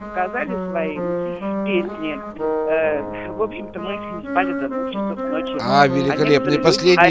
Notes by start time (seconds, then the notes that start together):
0.00 G#3
0.46 F#3
0.94 F3
1.40 G3
1.86 G#3
2.38 D#3
2.79 G#2
3.75 G#3
4.22 C#4
4.69 C4
4.92 G3
5.15 C4
5.63 G3
5.87 F3
6.11 C4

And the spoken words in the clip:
показали свои песни. Э, в общем-то, мы не спали до двух часов ночи. А, великолепный. люди- Последний а